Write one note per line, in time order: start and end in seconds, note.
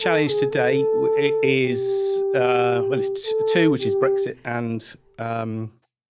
0.00 0.26 A4
0.26 0.50 G#4
0.50 1.59 A4
1.62 3.24 G4
3.24 3.78 A4
3.78 4.33 G4